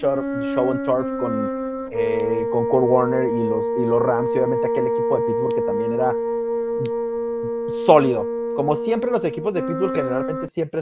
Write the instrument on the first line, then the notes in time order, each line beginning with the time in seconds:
bassoon
0.00 C#4
0.95 C4
1.92 A#3
9.53 C4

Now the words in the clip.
Show, Show on Turf con, eh, con Kurt Warner y los, y los Rams, y obviamente aquel equipo de Pittsburgh que también era sólido. Como siempre, los equipos de Pittsburgh generalmente siempre